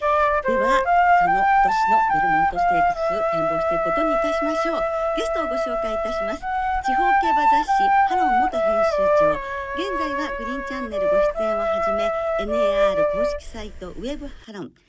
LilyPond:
\new Staff \with { instrumentName = "flute" } { \time 4/4 \tempo 4 = 143 d''4 c''4 f''4 g''4 | a''4 g''4 f''4 e''4~ | e''1~ | e''2.~ e''16 fis''8.~ |
fis''16 g''4 a''4 g''4 fis''8.~ | fis''16 e''4 d''4 cis''4.~ cis''16~ | cis''2 d''4 e''4~ | e''4.~ e''16 d''2~ d''16 | }